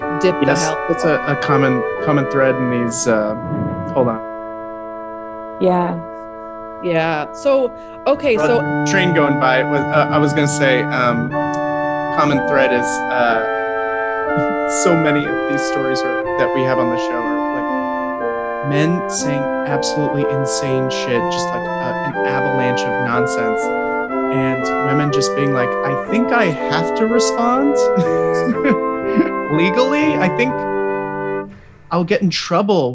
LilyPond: <<
  \new Staff \with { instrumentName = "trumpet" } { \time 4/4 \tempo 4 = 61 d''2. cis''4~ | cis''1~ | cis''8 fis''2. a''8~ | a''8 g''2 f''4 g''8~ |
g''8 a''2 g''4.~ | g''4. a''4 g''4 f''8~ | f''8 e''4 d''4 e''4.~ | e''8 d''8 c''2 b'4 | }
  \new Staff \with { instrumentName = "horn" } { \time 4/4 a'4 b'2 a'4~ | a'1~ | a'2.~ a'8 d''8~ | d''4. e''4 d''4 c''8~ |
c''4. d''2 c''8~ | c''2~ c''8 b'4 a'8~ | a'8 g'8 a'8 b'4 a'8 gis'8 a'8 | b'8 gis'8 e'4 a'8 fis'8 g'4 | }
  \new Staff \with { instrumentName = "trombone" } { \time 4/4 fis'2 e'2~ | e'1~ | e'8 d'2. fis'8~ | fis'8 d'4 a'2 g'8~ |
g'8 f'2. e'8 | d'8 e'4 f'8 e'8 d'4 c'8 | d'8 e'8 fis'8 g'8 f'8 e'8 d'8 c'8 | b4 c'4 d'2 | }
  \new Staff \with { instrumentName = "tuba" } { \time 4/4 d'8 cis'8 b8 a8 gis4 a4~ | a1~ | a8 d2. d'8~ | d'8 b4 cis'4 d'4 e'8~ |
e'8 f'8 e'8 d'8 c'8 ais8 g8 c'8 | ais8 a8 g8 f4 g4 a8 | b8 c'4 g4 c'8 b8 a8 | gis8 e8 a8 g8 fis8 d8 g4 | }
>>